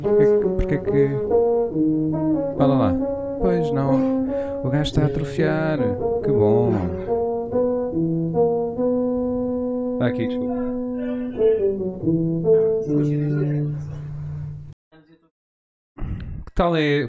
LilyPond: \new Staff \with { instrumentName = "tuba" } { \time 4/4 \tempo 4 = 140 gis4 fis4 gis4 ais4 | dis4 dis'8 cis'8 c'4 cis'4 | ais4 c'4 cis'4. cis8~ | cis8 fis4 b8 ais8 gis4 fis8~ |
fis8 ais4 b4 e4 ais8~ | ais8 b2.~ b8~ | b2~ b8 a8 g8 fis8 | e4 a4 d2 | }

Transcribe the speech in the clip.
Porque é que. Porque é que... Fala lá. Pois não. O gajo está a atrofiar. Que bom. Eu estou- Que tal é.